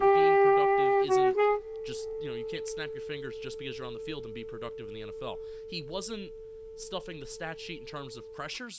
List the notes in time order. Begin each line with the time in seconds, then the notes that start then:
0.00 G4
1.05 F#4
1.34 G#4
1.58 A4